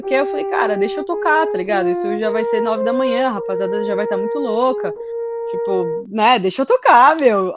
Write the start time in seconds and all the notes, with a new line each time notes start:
0.02 G4
1.09 G#4
1.68 F4
2.21 A#4
2.74 C5
3.34 A#4
4.67 G#4
4.96 A#4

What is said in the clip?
o que, eu falei, cara, deixa eu tocar, tá ligado? Isso já vai ser nove da manhã, a rapaziada já vai estar tá muito louca. Tipo, né, deixa eu tocar, meu.